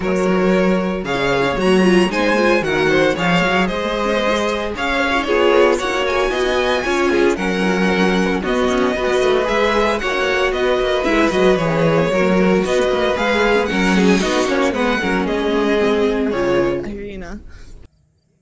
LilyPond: <<
  \new Staff \with { instrumentName = "violin" } { \time 4/4 \tempo 4 = 114 cis''2 f''4 ais''4 | gis''4 fis''4 f''4 dis''4~ | dis''4 f''4 cis''4 fis''8 gis''8~ | gis''2 fis''2 |
dis''2 e''4 fis''4 | dis''4 e''8 dis''8 cis''2 | dis''4 f''4 fis''8. gis''16 dis''8 cis''8 | fis''4 dis''2 cis''4 | }
  \new Staff \with { instrumentName = "violin" } { \time 4/4 ais'2 cis''2 | c''4 ais'8 c''8 cis''4 c''4~ | c''4 cis''4 gis'4 cis''4 | dis''4 cis''8 gis'8 ais'2 |
fis'4 b'2 cis''4 | b'2. ais'4 | b'2 ais'8 gis'8 fis'4 | b'8 ais'8 gis'2. | }
  \new Staff \with { instrumentName = "viola" } { \time 4/4 fis'2 gis'4 fis'8 f'8 | dis'8 f'8 fis'4 gis'2~ | gis'2 f'4 fis'4~ | fis'4 f'4 cis'2 |
b4 fis'4 gis'4 fis'4~ | fis'4 e'8 fis'8 gis'4 fis'4~ | fis'4 gis'4 cis'4 dis'8 cis'8 | b8 cis'4. c'4 f'4 | }
  \new Staff \with { instrumentName = "cello" } { \time 4/4 fis2 cis4 fis4 | gis4 dis4 f8 fis8 gis4~ | gis4 cis'4 b4 ais4 | b4 cis'4 fis2 |
b8 cis'8 b8 a8 gis4 ais4 | b8 ais8 gis8 fis8 e4 fis4 | b8 ais8 gis4 fis4 b8 ais8 | gis8 fis8 gis2 cis4 | }
>>